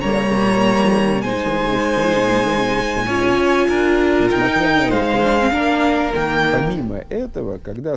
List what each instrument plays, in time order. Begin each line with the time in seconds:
0.00 cello G3, viola A#3, violin C#5 A#5
1.21 cello G#3, viola D#4, violin C5 G#5
3.05 cello C#4, viola F4, violin C#5
3.68 cello D4, violin A#4
4.30 cello D#4, violin G5
4.44 viola D#4
4.88 cello G#3, violin C5 F5
5.24 viola D4
5.39 viola C4
5.51 cello A#3, viola D4, violin A#4
6.14 cello D#3, viola A#3, violin G5